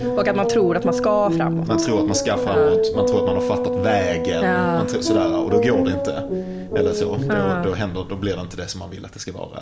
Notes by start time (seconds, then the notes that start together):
0.00 B3
0.40 A#3
0.83 B3
1.25 E3
1.70 E4
1.88 D#4
2.11 C#4
2.33 B3
2.52 A3
2.94 B3
5.04 E4
5.49 A#3
5.70 C4
5.90 C#4
6.28 F#3
6.71 G#3
7.16 C#3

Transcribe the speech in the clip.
Och att man tror att man ska framåt. Man tror att man ska framåt, man tror att man har fattat vägen. Ja. Man tror, sådär, och då går det inte. Eller så. Då, Ja. då, händer, då blir det inte det som man vill att det ska vara.